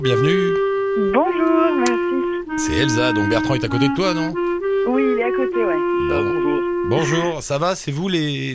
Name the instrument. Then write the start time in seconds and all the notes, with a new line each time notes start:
clarinet
0.00 G4
1.22 F4
2.45 D#4
3.66 C#4
3.99 D#4
4.32 F4
4.60 G4
4.90 G#4
5.20 F#4
5.50 F4